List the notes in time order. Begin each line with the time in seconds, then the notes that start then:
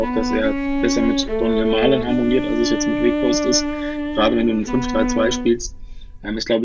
0.00 B3
0.42 C#4
1.28 A3
2.07 D4
4.66 B3